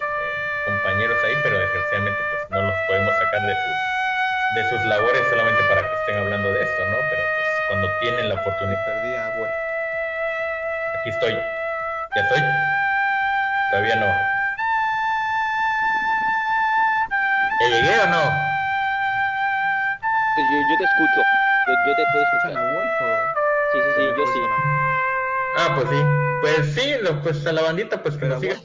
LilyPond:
\new Staff \with { instrumentName = "trumpet" } { \time 4/4 \tempo 4 = 72 d''2. e''4 | fis''2 d''4 dis''4~ | dis''2 e''2~ | e''2~ e''8 g''4.~ |
g''4. a''2~ a''8~ | a''8 g''8 a''16 g''2~ g''8. | a''4 g''4 f''4 e''4 | d''4 c''2 b'4 | }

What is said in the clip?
eh, compañeros ahí, pero desgraciadamente pues no los podemos sacar de sus de sus labores solamente para que estén hablando de esto, ¿no? Pero pues cuando tienen la Me oportunidad, perdí a Wolf. aquí estoy. ¿Ya estoy? Todavía no. ¿Ya llegué o no? Yo, yo te escucho, yo, yo te puedo ¿Escuchan a escuchar. Wolf o Sí, sí, se sí, yo sí. Ah, pues sí. Pues sí, lo- pues a la bandita pues que ¿Pero a nos siga.